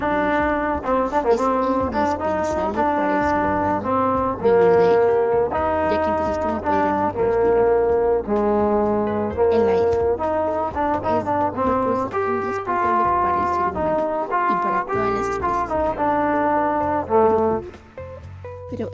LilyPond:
\new Staff \with { instrumentName = "trombone" } { \time 4/4 \tempo 4 = 109 d'4. c'8 d'16 ais16 c'4 d'8 | dis'4 d'2 c'4 | ais2 dis'2 | d'4 ais2 gis4~ |
gis4 ais4. dis'4 d'8 | dis'8 d'8 c'4 g'4 f'4~ | f'4 dis'4 f'4 g'4 | f'8 dis'8 d'2 a4 | }